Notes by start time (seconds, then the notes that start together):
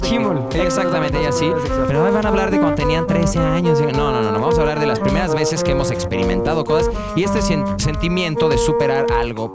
0.00 C3
0.57 C4
1.11 B3
1.67 C4
1.92 A#3
2.23 A3
2.50 D4
2.79 B3
3.06 G3
3.34 C4
3.62 A#3
3.90 A3
4.43 A#3
4.74 A3
4.98 G3
5.25 D#3
5.54 F3
6.10 A#2
6.66 A#3
6.92 G#3
7.22 G3
7.81 G#3
8.33 A#3